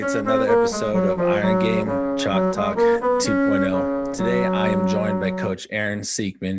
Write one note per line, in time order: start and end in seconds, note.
0.00 0.23 C#4
0.25 0.46 C4
0.46 0.69 A#3
0.71 0.92 G#3
0.92 1.15 F#3
1.16 1.39 F3
1.41 1.85 F#3
1.85 2.31 C#3
2.32 2.55 F#3
2.55 2.75 G#3
2.75 2.98 A#3
3.00 3.23 B3
3.23 3.69 C#4
3.70 4.17 C#3
4.17 5.53 F#3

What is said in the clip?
It's another episode of Iron Game Chalk Talk 2.0. Today, I am joined by Coach Aaron Siegman.